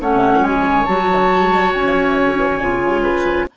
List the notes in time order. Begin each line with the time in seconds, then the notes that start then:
0.00 A3 C#4 C#5 F#5
0.40 G#3 G#5
0.85 F#3 F#4 A5
1.73 C#4 G#5
2.60 C#3 F4
3.02 B4